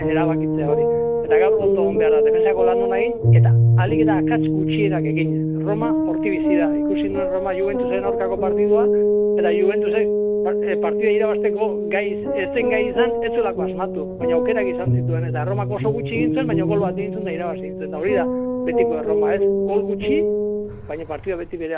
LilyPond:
\new Staff \with { instrumentName = "tuba" } { \time 4/4 \tempo 4 = 93 dis4 ais4 a8 g8 a4 | ais4 ais,4 dis2~ | dis4 dis'4 d'4 cis'4 | b8 ais8 gis2.~ |
gis2. cis'8 b8 | ais4 fis4 b4 b,4~ | b,8 cis8 dis8 e8 fis2 | b4 ais8 gis8 g4 gis4 | }